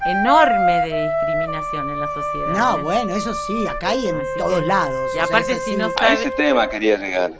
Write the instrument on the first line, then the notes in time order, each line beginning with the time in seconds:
flute
0.00 G5
0.26 F5
0.90 E5
1.46 D5
3.82 C5